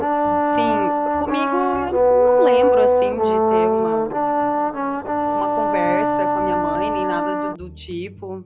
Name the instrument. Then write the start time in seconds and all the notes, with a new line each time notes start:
trombone
0.00 D4
1.28 C#4
1.90 B3
3.16 A3
4.11 D4
4.73 C#4
5.06 D4